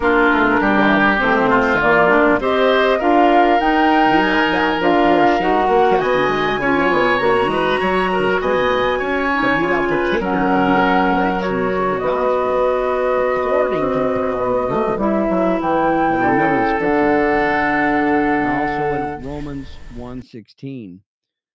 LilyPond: <<
  \new Staff \with { instrumentName = "flute" } { \time 4/4 \tempo 4 = 100 ais'2 c''4 d''4 | dis''4 f''4 g''4 gis''4 | f''4 fis''4 gis''2 | ais''2 gis''2~ |
gis''4 fis''2 cis''4 | dis''1~ | dis''4 e''4 g''2 | fis''1 | }
  \new Staff \with { instrumentName = "oboe" } { \time 4/4 f'4 g'4. f'4. | c''4 ais'2.~ | ais'2 dis''4 cis''4~ | cis''8 b'8 cis''8 ais'8 dis''4 cis''4~ |
cis''8 b'8 ais'2. | b'1~ | b'2. a'4~ | a'1 | }
  \new Staff \with { instrumentName = "clarinet" } { \time 4/4 d'2 c'4 ais8 d'8 | g'4 f'4 dis'2 | f'4 fis'2 f'4 | fis'2.~ fis'8 dis'8 |
f'4 cis'2 fis'4~ | fis'1~ | fis'4 e'2. | d'1 | }
  \new Staff \with { instrumentName = "bassoon" } { \time 4/4 ais8 a8 g4 a4 ais4 | c'4 d'4 dis'2 | d'4 dis'8 ais8 b8 gis8 cis'8 b8 | ais8 gis8 fis4 b4 cis'4 |
cis4 fis2. | b2. c'4 | b8 a8 g8 fis8 e4 d16 cis8. | d1 | }
>>